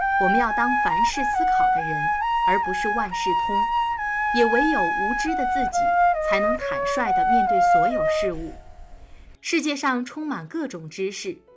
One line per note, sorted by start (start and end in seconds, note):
0.00 0.44 G5
0.46 0.88 G#5
0.88 1.10 A#5
1.13 1.34 G#5
1.34 1.77 F#5
1.77 2.21 G#5
2.21 2.63 A#5
2.63 3.07 G#5
3.10 3.97 A#5
3.97 5.26 G#5
5.26 5.70 F#5
5.72 6.13 F5
6.13 6.57 D#5
6.59 7.03 C#5
7.03 7.47 F#5
7.47 7.90 F5
7.90 8.34 D#5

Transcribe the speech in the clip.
我们要当凡事思考的人，而不是万事通。也唯有无知的自己，才能坦率地面对所有事物。世界上充满各种知识，